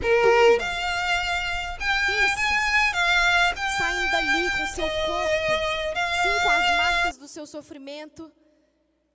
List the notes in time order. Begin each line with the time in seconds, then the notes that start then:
0.02 A#4
0.59 F5
1.80 G5
2.36 G#5
2.93 F5
3.56 G5
4.78 D#5
5.94 F5